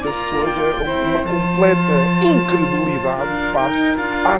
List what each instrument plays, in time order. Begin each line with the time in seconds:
0.00 cello A#3 F4, saxophone D5, oboe A#5
0.46 oboe G5
0.84 cello C4 E4, saxophone C5
1.24 cello F3 F4, oboe A5
3.16 cello D4, saxophone A#4, oboe F5
3.55 cello D#4, oboe G5
3.96 cello D4 F4, oboe F5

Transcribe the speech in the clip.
das pessoas é uma completa incredulidade face à